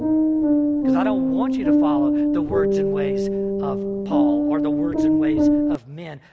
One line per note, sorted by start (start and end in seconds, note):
0.00 0.41 D#4
0.41 0.82 D4
0.82 1.63 C4
1.63 2.45 D4
2.50 4.09 G3
4.09 4.91 D4
4.94 5.35 D#4
5.36 5.75 D4